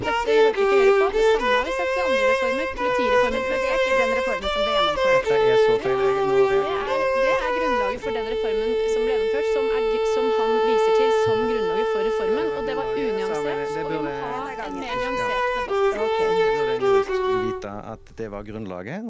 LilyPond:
\new Staff \with { instrumentName = "violin" } { \time 4/4 \tempo 4 = 109 ais'8 a'8 g'4 a'8 b'8 c''4~ | c''4 b'4 c''2 | d''4 c''8 a'4 g'4.~ | g'8 c''4 b'4 a'4.~ |
a'1~ | a'1~ | a'2. b'4~ | b'8 g'8 a'4. g'8 fis'4 | }